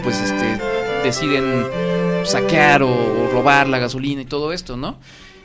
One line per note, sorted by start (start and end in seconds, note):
0.00 0.58 G3
0.00 0.57 D4
0.00 0.56 B4
0.00 0.59 G5
0.57 0.85 A3
0.57 1.13 A4
0.57 0.85 C5
0.57 1.14 F5
0.85 1.13 B3
0.85 1.14 D5
1.14 1.70 C4
1.14 1.70 G4
1.14 1.70 E5
1.14 1.42 E5
1.44 2.24 C5
1.70 2.26 F3
1.70 2.26 A4
1.70 2.81 D5
2.24 2.80 G3
2.24 2.54 G4
2.24 2.80 B4
2.54 2.80 F4
2.80 3.92 C3
2.80 3.93 D#4
2.80 3.92 G4
2.80 3.93 C5